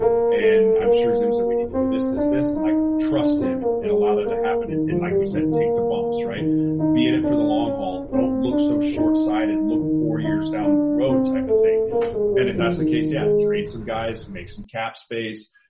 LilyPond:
\new Staff \with { instrumentName = "tuba" } { \time 4/4 \tempo 4 = 141 ais4 a4 ais2 | c'4 d'4 dis'4. d'8 | c'8 ais8 gis4 ais4 dis8 f8 | g8 dis8 ais2 dis4 |
dis'4 d'4 cis'4 c'4 | d'4 dis'2 dis4 | dis'4 d'4 c'4 a4 | ais8 gis8 g8 f8 dis4 gis4 | }